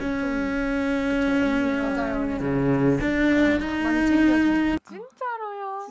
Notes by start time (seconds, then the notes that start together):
0.00 C#4
2.39 C#3
3.01 D4
3.60 D#4